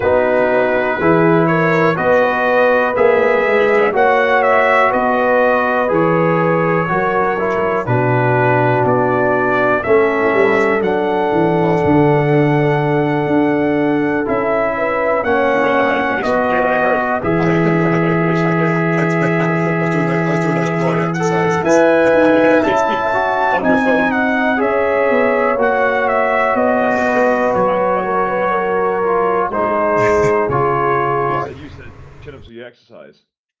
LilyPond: <<
  \new Staff \with { instrumentName = "trumpet" } { \time 4/4 \tempo 4 = 61 b'4. cis''8 dis''4 e''4 | fis''8 e''8 dis''4 cis''2 | b'4 d''4 e''4 fis''4~ | fis''2~ fis''8 e''4 fis''8~ |
fis''8 dis''4 e''2~ e''8~ | e''4. fis''8 gis''4 a''4 | gis''8 fis''8 e''4 fis''8 e''8 dis''4 | cis''2 c''4 cis''4 | }
  \new Staff \with { instrumentName = "horn" } { \time 4/4 fis'4 gis'8 ais'8 b'2 | cis''4 b'2 ais'4 | fis'2 a'2~ | a'2. b'8 cis''8~ |
cis''8 b'2.~ b'8~ | b'2 e''2 | dis''4 cis''2~ cis''8 b'8~ | b'8 ais'16 b'16 ais'4 gis'2 | }
  \new Staff \with { instrumentName = "trombone" } { \time 4/4 dis'4 e'4 fis'4 gis'4 | fis'2 gis'4 fis'8 e'8 | d'2 cis'4 d'4~ | d'2~ d'8 e'4 cis'8~ |
cis'8 fis'4 gis'2~ gis'8~ | gis'4. a'8 b'4 e'8 fis'8 | dis'4 gis'4 fis'2~ | fis'4. f'8 dis'4 f'4 | }
  \new Staff \with { instrumentName = "tuba" } { \time 4/4 b4 e4 b4 ais8 gis8 | ais4 b4 e4 fis4 | b,4 b4 a8 g8 fis8 e8 | d4. d'4 cis'4 ais8~ |
ais8 b4 e2~ e8~ | e2 e'8 dis'8 cis'4 | c'4 cis'8 b8 ais4 b4 | fis2 gis4 cis4 | }
>>